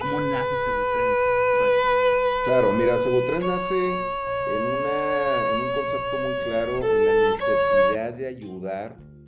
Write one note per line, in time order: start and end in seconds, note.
0.00 3.40 B4
3.41 6.80 C#5
6.81 7.37 A4
7.40 7.95 C#5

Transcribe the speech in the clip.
¿Cómo nace Segutrends, Claro, mira, Segutrends nace en, una, en un concepto muy claro en la necesidad de ayudar